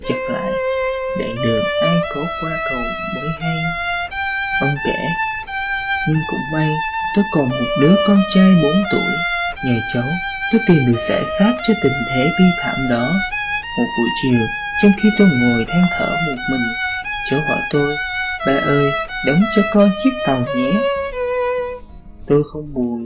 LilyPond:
\new Staff \with { instrumentName = "violin" } { \time 4/4 \tempo 4 = 88 c''2 d''4 e''4~ | e''4 f''4 g''4 a''4 | g''4 a''2 d''4 | dis''4 f''4 g''2 |
dis''4 f''2 fis''8 gis''8 | ais''4 gis''4 fis''4 f''4 | fis''4 gis''4 fis''4 e''4 | fis''8 e''8 dis''4 cis''4 b'4 | }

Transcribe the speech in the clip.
chặt lại. Đoạn đường ai có qua cầu mới hay. Ông kể, nhưng cũng may tôi còn một đứa con trai 4 tuổi. Nhờ cháu, tôi tìm được giải pháp cho tình thế bi thảm đó. Một buổi chiều, trong khi tôi ngồi than thở một mình, Cháu hỏi tôi, ba ơi, đóng cho con chiếc tàu nhé. Tôi không buồn